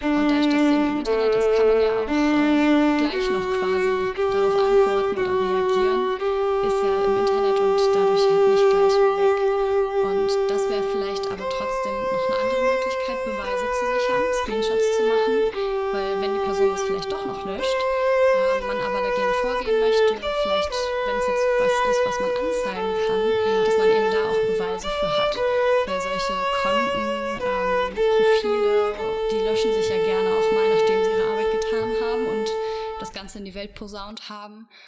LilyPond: \new Staff \with { instrumentName = "violin" } { \time 4/4 \tempo 4 = 58 d'4 a4 d'4 fis'4 | g'4 fis'4 g'2~ | g'2. c''4~ | c''4 b'4 a'4 g'4~ |
g'4 c''4 b'4 a'8 d''8 | b'2 a'2 | d''8 b'8 cis''4. b'8 a'8 gis'8 | a'1 | }